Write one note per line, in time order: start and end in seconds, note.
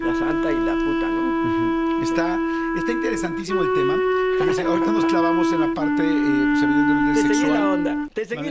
0.00 3.44 E4
3.47 4.60 F#4
4.60 5.76 E4
5.76 8.07 D4